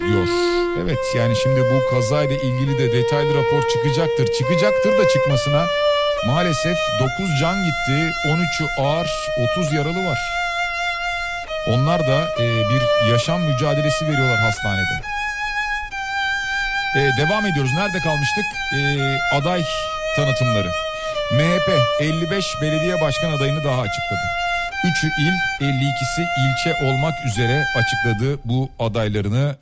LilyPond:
\new Staff \with { instrumentName = "violin" } { \time 4/4 \tempo 4 = 68 f'4 c''2 ais'4~ | ais'4 c''4 d''4 dis''4 | f''2 dis''4 f''4~ | f''4 dis''4 d''4 dis''4 |
f''8 fis''8 gis''4 g''2 | gis''4 g''8 f''8 dis''2 | d''4 dis''2 f''4 | g''4 f''2 g''4 | }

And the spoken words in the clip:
diyor. Evet yani şimdi bu kazayla ilgili de detaylı rapor çıkacaktır. Çıkacaktır da çıkmasına maalesef 9 can gitti 13'ü ağır 30 yaralı var. Onlar da e, bir yaşam mücadelesi veriyorlar hastanede. E, devam ediyoruz. Nerede kalmıştık? E, aday tanıtımları. MHP 55 belediye başkan adayını daha açıkladı. 3'ü il 52'si ilçe olmak üzere açıkladı bu adaylarını